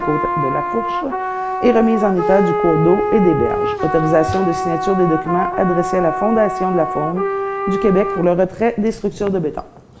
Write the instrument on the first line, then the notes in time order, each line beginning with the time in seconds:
trombone
0.00 F4
1.11 F#4
2.17 G#4
3.78 F#4
5.26 F4
5.52 F#4
7.16 G4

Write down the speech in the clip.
côte de la Fourche et remise en état du cours d'eau et des berges. Autorisation de signature des documents adressés à la Fondation de la faune du Québec pour le retrait des structures de béton.